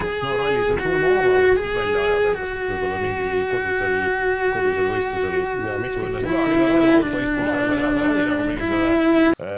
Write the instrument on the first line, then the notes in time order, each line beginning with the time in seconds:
cello
0.00 G#4
0.79 F#4
1.56 G#4
2.34 F#4
6.25 E4
7.01 D4
8.59 E4